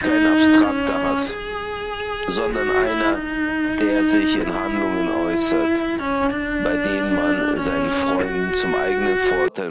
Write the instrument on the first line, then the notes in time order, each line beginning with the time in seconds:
cello
0.01 D#4
0.63 C#4
1.26 G#4
2.52 F#4
2.84 E4
3.13 D#4
4.42 E4
5.99 C#4
6.30 D4
7.56 C#4
8.22 F#4